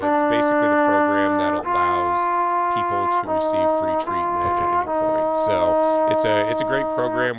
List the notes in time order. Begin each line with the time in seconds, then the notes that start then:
0.01 D4
1.64 F4
3.25 D#4
4.05 F4
4.85 D#4